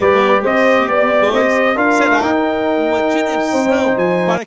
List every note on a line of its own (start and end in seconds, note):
0.00 0.41 G3
0.00 1.75 G4
0.00 0.42 B4
0.00 0.44 D5
0.42 0.87 C4
0.42 0.86 C5
0.42 0.88 D#5
0.87 1.31 B3
0.87 1.32 D5
0.87 1.33 D5
1.32 1.75 C4
1.32 1.75 C5
1.32 1.77 D#5
1.75 2.19 D4
1.75 2.19 F4
1.75 3.51 A#4
1.75 2.21 F5
2.20 3.52 D#4
2.20 4.38 D#4
2.20 3.98 G5
3.51 3.96 C4
3.51 4.38 C5
3.96 4.38 F3
3.96 4.38 G#5